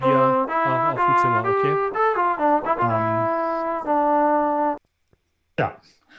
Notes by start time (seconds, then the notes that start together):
0.01 C4
0.48 E4
0.96 F4
1.44 G4
1.94 A4
2.15 F4
2.38 D4
2.65 E4
2.78 F4
2.90 E4
3.84 D4